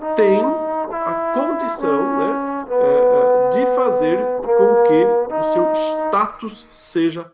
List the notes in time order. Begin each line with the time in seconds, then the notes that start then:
0.00 D#4
0.91 E4
1.78 C#4
2.66 B3
4.44 A#3
5.29 D#4